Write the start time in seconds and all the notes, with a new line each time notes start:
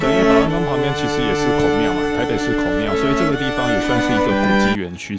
0.00 A3 C#4 A4 E5
0.45 D3 D4 F#5
2.40 D4
2.86 A3 C#4 E5
3.33 D4 F#5
3.82 B3 B4
4.29 G3 G5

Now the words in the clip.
对，因为保安宫旁边其实也是孔庙嘛，台北市孔庙，所以这个地方也算是一个古迹园区。